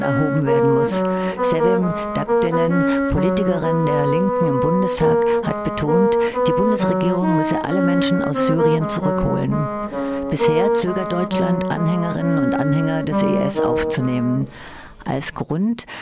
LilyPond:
\new Staff \with { instrumentName = "bassoon" } { \time 4/4 \tempo 4 = 133 cis'4 ais4 fis4 b8 ais8 | gis4 ais8 b8 cis'4 fis4 | b2. ais4 | gis4 ais4 b4 fis4 |
dis'4 cis'4. c'8 ais8 gis8 | fis4 gis4 cis4 ais4 | gis4 fis4 gis4 cis'4~ | cis'4 g4 dis4 gis4 | }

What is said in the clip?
erhoben werden muss. Sevim Dagdelen, Politikerin der Linken im Bundestag, hat betont, die Bundesregierung müsse alle Menschen aus Syrien zurückholen. Bisher zögert Deutschland, Anhängerinnen und Anhänger des IS aufzunehmen. Als Grund